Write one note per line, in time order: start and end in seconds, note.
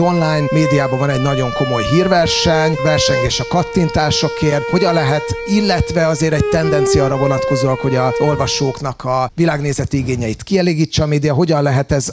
0.00 1.09 C5
1.09 2.19 D5
2.20 2.73 A#4
2.73 3.29 C5
3.30 6.32 A#4
6.33 6.60 G#4
6.61 7.13 G4
7.13 7.68 C5
7.70 8.80 A#4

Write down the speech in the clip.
online médiában van egy nagyon komoly hírverseny, versengés a kattintásokért, hogyan lehet, illetve azért egy tendencia arra vonatkozóak, hogy a olvasóknak a világnézeti igényeit kielégítse a média, hogyan lehet ez